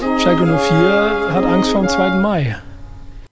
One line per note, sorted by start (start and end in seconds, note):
0.00 0.45 C4
0.00 0.46 D#4
0.00 2.24 G#4
0.00 0.44 D#5
0.44 1.34 C#4
0.44 1.36 C#4
0.44 1.34 F5
1.34 1.79 C4
1.34 1.81 D#4
1.34 1.78 D#5
1.80 2.24 C#4
1.80 2.26 C#4
1.80 2.27 F5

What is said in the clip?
Schalke 04 hat Angst vor dem 2. Mai.